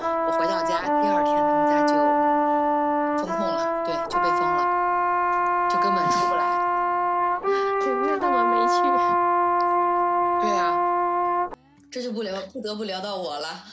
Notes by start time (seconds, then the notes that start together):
0.00 E4
0.83 D4
3.27 E4
4.12 F4
7.43 G4
8.20 F4